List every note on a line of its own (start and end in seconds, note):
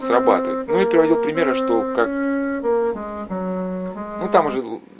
0.00 0.65 C4
0.67 1.32 A#3
1.33 1.98 C4
2.00 2.62 C#4
2.62 2.93 A#3
2.93 3.26 G#3
3.29 3.94 F#3
3.94 4.58 G#3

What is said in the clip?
срабатывает. Ну и приводил примеры, что как ну, там уже